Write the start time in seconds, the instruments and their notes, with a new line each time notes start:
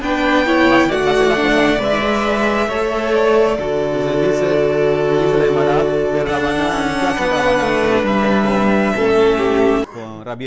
0.00 cello B3, viola D4, violin B4 G5
0.45 viola E4, violin C#5
0.87 cello A3, viola F#4, violin D5 F#5
1.35 viola D4
1.78 cello G#3, viola B4, violin E5
2.68 cello A3, viola A4, violin C#5
3.14 violin D5
3.58 cello D3, viola F#4, violin A4
6.26 viola D4, cello D4, violin F#5
6.71 cello C#4
7.15 cello B3, violin B4
7.60 cello A3
8.03 cello G3, violin E5
8.96 cello A3, viola C#4, violin A4
9.37 violin G4